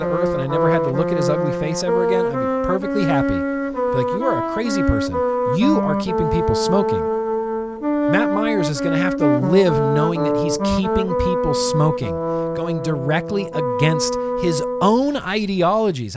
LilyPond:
\new Staff \with { instrumentName = "bassoon" } { \time 4/4 \tempo 4 = 129 f4 e4 f2 | ais4 c'4 cis'2 | b4 e'4 cis'4 b4 | g4 a2.~ |
a8. d'2 cis'4 d'16~ | d'16 fis8 a4 d4 g8 a8 b16~ | b4.~ b16 e2~ e16~ | e4 b2. | }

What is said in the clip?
the earth and I never had to look at his ugly face ever again, I'd be perfectly happy. Be like, you are a crazy person. You are keeping people smoking. Matt Myers is going to have to live knowing that he's keeping people smoking going directly against his own ideologies.